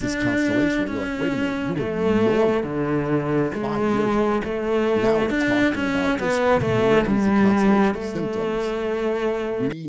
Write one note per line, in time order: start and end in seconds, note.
0.00 0.87 D4
0.87 1.75 C#4
1.78 2.63 A3
2.63 3.51 D3
3.53 4.42 G#3
4.44 5.29 A3
5.29 5.74 D4
5.74 6.18 C#4
6.19 6.61 B3
6.61 7.05 A3
7.06 7.94 G3
7.94 9.71 A3